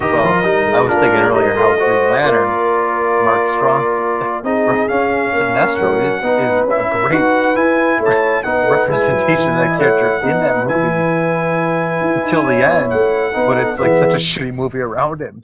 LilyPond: <<
  \new Staff \with { instrumentName = "trumpet" } { \time 4/4 \tempo 4 = 135 dis''2 ais'4 dis''4~ | dis''4 d''2.~ | d''2 dis''4 f''4~ | f''4 fis''2 e''4 |
fis''4 gis''4 a''4 fis''4 | gis''2 fis''2 | gis''1~ | gis''4 fis''2 e''4 | }
  \new Staff \with { instrumentName = "horn" } { \time 4/4 ais'2 f'4 ais'4 | c''4 ais'2.~ | ais'2 gis'2 | ais'2 b'4. ais'8 |
b'2 cis''4 b'4~ | b'4. cis''16 dis''16 cis''4 b'4~ | b'1 | cis''2 b'8 a'8 gis'4 | }
  \new Staff \with { instrumentName = "trombone" } { \time 4/4 g'8 f'8 dis'4 d'4 dis'8 f'8 | fis'4 f'2.~ | f'2 dis'4 cis'4~ | cis'2 dis'4 e'4 |
fis'4 e'2 dis'4 | e'2. dis'4 | e'1~ | e'2 dis'4 b4 | }
  \new Staff \with { instrumentName = "tuba" } { \time 4/4 dis8 f8 g8 gis8 ais8 gis8 g8 a8~ | a4 ais2.~ | ais2 c'4 cis'4 | ais4 fis4 b4 cis'4 |
dis'4 e'4 a4 b8 a8 | gis8 fis8 e4 a4 b4 | e2. e'8 dis'8 | cis'8 b8 a4 b4 e4 | }
>>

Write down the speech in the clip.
Well, I was thinking earlier how Green Lantern, Mark Strong's Sinestro is is a great re- representation of that character in that movie until the end. But it's like such a shitty movie around him.